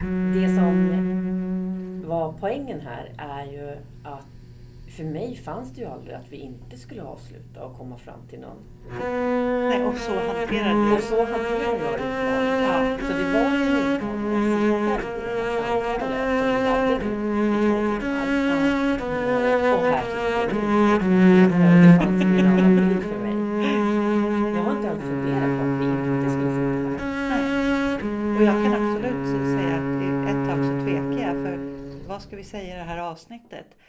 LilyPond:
\new Staff \with { instrumentName = "cello" } { \time 4/4 \tempo 4 = 60 fis2 b,2~ | b,1~ | b,4 b4 ais8 gis8 ais4 | c'4 cis'4 gis4 ais4 |
c'4 gis4 cis'4 b4 | ais8 gis8 fis8 f8 fis4 gis4~ | gis4 cis2 cis'4 | gis4 cis2. | }